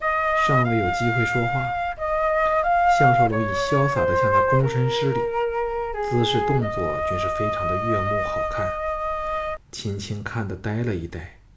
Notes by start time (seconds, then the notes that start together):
0.00 D#5
0.64 F5
1.97 D#5
2.63 F5
3.31 C#5
3.95 C5
4.62 A#4
5.93 G#4
6.61 D#5